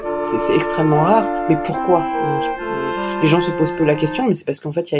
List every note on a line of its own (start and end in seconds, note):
0.00 0.87 D3
0.00 1.69 F4
0.00 1.71 A4
0.00 0.85 D5
0.88 1.71 D4
0.88 1.72 F5
1.69 2.12 C4
1.69 2.53 E4
1.69 4.23 C5
1.69 2.56 G5
2.12 2.54 A#3
2.55 2.94 A3
2.55 3.82 F4
2.55 4.23 A5
2.94 3.36 G3
3.40 4.23 F3
3.83 4.23 D#4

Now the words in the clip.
c'est extrêmement rare. Mais pourquoi? Les gens se posent peu la question, mais c'est parce qu'en fait, il y a